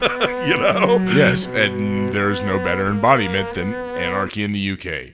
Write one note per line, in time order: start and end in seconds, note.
0.00 0.69 B3
0.70 1.41 F#3
1.44 2.14 B2
2.14 2.85 B3
2.88 3.55 A#3
3.55 4.27 B3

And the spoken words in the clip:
you know Yes, and there's no better embodiment than Anarchy in the UK.